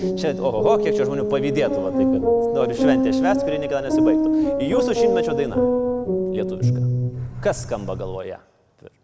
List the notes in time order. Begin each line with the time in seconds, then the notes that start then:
0.00 F#3
0.57 G#3
1.67 C#4
1.93 C4
2.22 A#3
2.78 C4
3.33 C#4
3.89 D#4
4.43 C#4
4.70 B3
4.94 A#3
5.54 B3
6.06 F#3
6.61 B2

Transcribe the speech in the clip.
Čia, oho, kiek čia žmonių pavydėtų, va, taip, kad nori šventę švesti, kuri niekada nesibaigtų. Jūsų šimtmečio daina, lietuviška. Kas skamba galvoje?